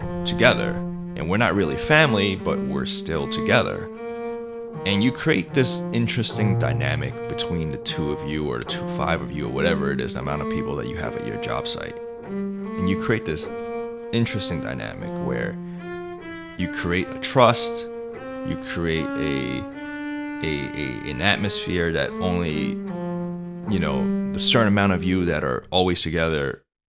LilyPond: \new Staff \with { instrumentName = "double bass" } { \time 4/4 \tempo 4 = 76 f2 ais8 a8 g4 | a4 ais4 dis4 f4 | ais,4 ais4 dis4 f4 | g4 a4 ais4. g8 |
a4 ais4 c'4 f4 | f'8 e'8 d'8 c'8 ais4 c'4 | cis'4 d'2 gis4 | a8 g8 f4 g2 | }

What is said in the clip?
together. And we're not really family, but we're still together and you create this interesting dynamic between the two of you or the two five of you or whatever it is the amount of people that you have at your job site. And you create this interesting dynamic where you create a trust you create a a, a an atmosphere that only you know the certain amount of you that are always together